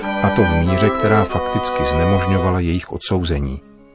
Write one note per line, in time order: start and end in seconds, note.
0.00 0.64 G3
0.00 0.64 D4
0.00 0.66 B4
0.00 0.65 G5
0.64 1.28 C4
0.64 1.29 E4
0.64 0.97 G4
0.64 1.28 E5
0.97 1.29 A4
1.28 2.55 B3
1.28 2.55 F#4
1.28 2.55 B4
1.28 2.55 D#5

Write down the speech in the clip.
a to v míře, která fakticky znemožňovala jejich odsouzení.